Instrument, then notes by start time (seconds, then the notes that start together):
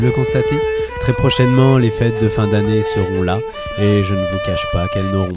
violin
0.00 A4
0.88 B4
1.77 A4
3.53 D5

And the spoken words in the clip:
le constater, très prochainement les fêtes de fin d'année seront là, et je ne vous cache pas qu'elles n'auront